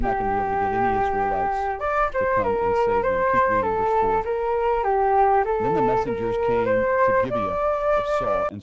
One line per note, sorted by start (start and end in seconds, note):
0.02 1.79 G4
1.79 2.09 D5
2.13 2.43 C5
2.43 3.02 A#4
3.02 3.62 C5
3.62 4.23 A4
4.25 4.83 A#4
4.83 5.44 G4
5.44 6.05 A4
6.05 6.65 A#4
6.65 7.26 C5
7.29 8.49 D5